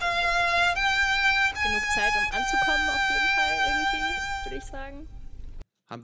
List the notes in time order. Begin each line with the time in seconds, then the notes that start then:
0.00 F5
0.75 G5
1.55 G#5
2.31 G5